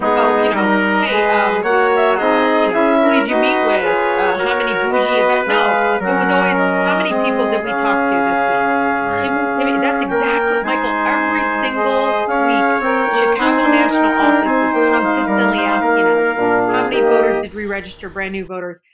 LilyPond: <<
  \new Staff \with { instrumentName = "clarinet" } { \time 4/4 \tempo 4 = 110 gis'4 dis''2 fis''8 e''8 | dis''4 e''4 dis''4 cis''4~ | cis''4 dis''4 f''4 fis''4 | dis''2 f''2~ |
f''2~ f''8 g''4 gis''8~ | gis''4. dis''4 f''4 g''8~ | g''8 gis''4 g''4 gis''8 g''8 f''8~ | f''2. dis''4 | }
  \new Staff \with { instrumentName = "trumpet" } { \time 4/4 dis'4 ais'4 b'4 cis''4 | gis'4. ais'8 b'2 | ais'4 b'2 ais'4~ | ais'4 gis'2.~ |
gis'2~ gis'8 ais'4 c''8~ | c''2~ c''8 cis''4.~ | cis''8 c''4 ais'4 c''4. | ais'8 c''8 ais'4. gis'8 g'4 | }
  \new Staff \with { instrumentName = "saxophone" } { \time 4/4 b4 dis'4 gis'4 fis'4 | dis'4 e'4 fis'4 gis'4 | fis'2 gis'4 cis'4~ | cis'4 c'4 cis'2~ |
cis'2.~ cis'8 dis'8~ | dis'4. gis'2 ais'8~ | ais'8 dis'2.~ dis'8~ | dis'2 d'4 ais4 | }
  \new Staff \with { instrumentName = "bassoon" } { \time 4/4 gis4 g4 gis4 ais4 | c'4 cis'4 dis'4 f'4 | fis'4 b4 gis4 fis4~ | fis4 gis4 cis2~ |
cis4. cis'4 ais4 gis8~ | gis2~ gis8 cis'4 c'8 | ais8 c'8 d'8 dis'8 d'8 c'8 ais8 gis8 | g8 gis8 ais4 ais,4 dis4 | }
>>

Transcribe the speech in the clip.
oh, you know, hey, um, uh, you know, who did you meet with? Uh, how many bougie event? No, it was always how many people did we talk to this week? Right. Give me, give me, that's exactly, Michael. Every single week, Chicago National Office was consistently asking us, how many voters did we register, brand new voters?